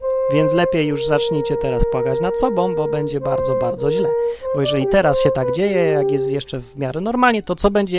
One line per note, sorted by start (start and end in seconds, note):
0.00 0.80 C5
0.81 3.20 A#4
3.20 3.77 C5
3.77 4.37 A#4
4.41 4.61 C5
4.62 4.80 D5
4.80 5.00 G4
5.01 5.39 C5
5.39 5.59 B4
5.61 6.41 G4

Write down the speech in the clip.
Więc lepiej już zacznijcie teraz płakać nad sobą, bo będzie bardzo, bardzo źle. Bo jeżeli teraz się tak dzieje, jak jest jeszcze w miarę normalnie, to co będzie,